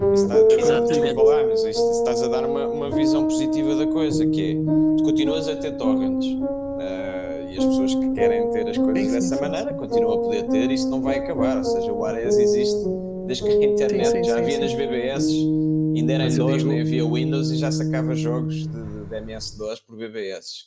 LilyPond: \new Staff \with { instrumentName = "tuba" } { \time 4/4 \tempo 4 = 103 g8 a8 ais4 a4 ais4~ | ais4 dis'2 dis4 | dis'4 cis'4 c'4 cis'4~ | cis'4 c'4 ais4 c'4 |
cis'4 ais4 c'4 cis'8 c'8 | ais4 gis4 fis4 gis4 | ais2 dis2~ | dis1 | }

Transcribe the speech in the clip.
Está, desculpa lá, mas estás a dar uma, uma visão positiva da coisa, que é tu continuas a ter torrents uh, e as pessoas que querem ter as coisas sim, dessa sim, maneira sim, continuam a poder ter, isso não vai acabar. Ou seja, o Ares existe desde que a internet já havia nas BBS Ainda era em DOS, digo... nem havia Windows e já sacava jogos de, de MS-DOS por BBS.